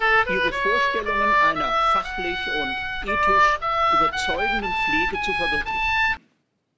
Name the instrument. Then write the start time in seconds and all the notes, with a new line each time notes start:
oboe
0.00 A4
0.26 B4
0.51 C#5
1.05 D5
1.55 E5
2.04 F#5
3.07 D5
3.61 E5
4.12 F#5
4.37 G5
4.62 A5
5.13 G#5
5.65 A5